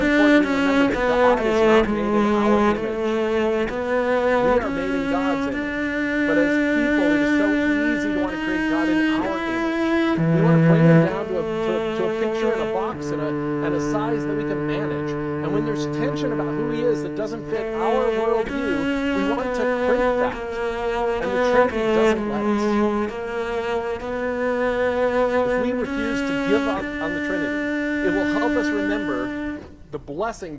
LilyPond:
\new Staff \with { instrumentName = "cello" } { \time 4/4 \tempo 4 = 65 d'8 cis'8 b8 a8 gis4 a4 | b4 cis'4 d'2~ | d'4 dis'4 e'4 e4 | a2 d2~ |
d2. a4 | cis'4 b4 ais4 b8 a8 | gis4 ais4 b2 | cis'4 d'2. | }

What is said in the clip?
important we remember that God is not made in our image. We are made in God's image. But as people, it is so easy to want to create God in our image. We want to bring him down to a, to a, to a picture and a box and a, and a size that we can manage. And when there's tension about who he is that doesn't fit our worldview, we want to crimp that. And the Trinity doesn't let us. If we refuse to give up on the Trinity, it will help us remember the blessing